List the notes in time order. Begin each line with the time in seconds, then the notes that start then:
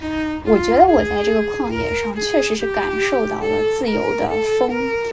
0.00 D#4
0.45 F4
0.87 G#4
1.70 A#4
2.15 G#4
2.59 G4
3.41 A4
3.86 A#4
4.30 A4
4.69 A#4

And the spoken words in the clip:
我觉得我在这个旷野上确实是感受到了自由的风，